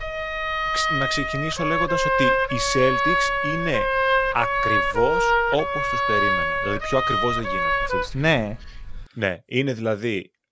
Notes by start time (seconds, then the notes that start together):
0.00 D#5
1.57 C#5
1.88 C5
2.48 C#5
3.72 C5
4.37 C#5
4.94 A#4
5.57 C#5
6.80 D#5
7.43 C#5
7.89 B4